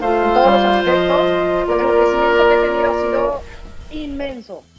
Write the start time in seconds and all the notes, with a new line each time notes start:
0.00 A3 F4 C5 F5
0.44 G3
0.84 F3 D#5
1.66 A#3 A#4 D5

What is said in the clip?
en todos los aspectos, pero el crecimiento que he tenido ha sido inmenso.